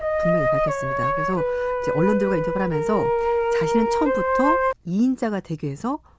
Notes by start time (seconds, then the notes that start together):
0.00 D#5
0.67 C#5
1.36 B4
2.71 A#4
4.05 C5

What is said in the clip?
분명히 밝혔습니다. 그래서 이제 언론들과 인터뷰를 하면서 자신은 처음부터 2인자가 되기 위해서